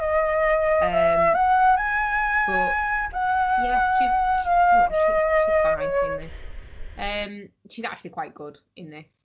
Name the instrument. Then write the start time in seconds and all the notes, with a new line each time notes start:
flute
0.00 D#5
0.91 E5
1.34 F#5
1.76 G#5
3.12 F#5
4.44 F5
4.89 D#5
5.77 C#5